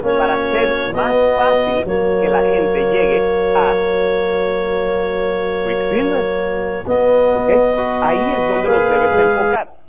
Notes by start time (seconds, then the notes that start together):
0.00 A#3 C#4 F#4 C#5
0.93 B3 D#5
1.84 F#3 A#3 C#5
6.86 B3 D#5
7.75 F#4 B4
8.65 A#3 G#4 F5
9.11 G#3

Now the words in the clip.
para hacer más fácil que la gente llegue a Quicksilver. ¿Ok? Ahí es donde los debes enfocar.